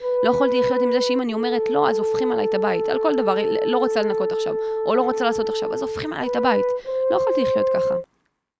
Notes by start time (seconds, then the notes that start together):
0.00 B4
1.27 A4
6.20 B4
6.84 C5